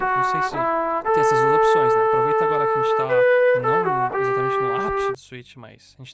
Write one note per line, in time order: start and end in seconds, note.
0.00 0.52 F#4
0.53 1.04 E4
1.04 3.08 A4
3.08 3.60 B4
3.63 3.84 A4
3.84 4.10 F#4
4.12 5.15 G4